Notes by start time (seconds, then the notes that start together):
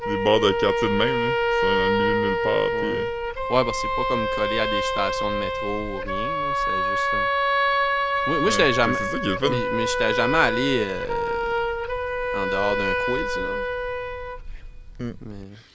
0.00 A#4
3.35 C5
6.06 C#5
9.41 B4
11.07 A#4
11.87 B4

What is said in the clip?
des bars de quartier de même, là. Qui sont dans le milieu de nulle part. Ouais. euh, Ouais, parce que c'est pas comme collé à des stations de métro ou rien, là. C'est juste. euh, Moi, moi ouais. j'étais jamais. C'est ça qui est le fun. Mais, mais j'étais jamais allé euh, en dehors d'un quiz, là. Hmm. Mais.